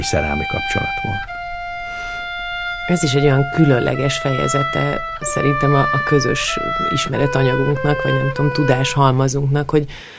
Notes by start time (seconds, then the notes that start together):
0.00 G5
1.27 F5
3.92 E5
5.21 D5
6.47 E5
7.11 B4
7.74 C5
8.35 B4